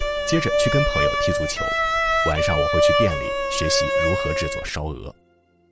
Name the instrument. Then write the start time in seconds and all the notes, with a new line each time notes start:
violin
0.00 D5
1.56 E5
2.36 D5
3.09 C#5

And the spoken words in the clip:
接着去跟朋友踢足球，晚上我会去店里学习如何制作烧鹅。”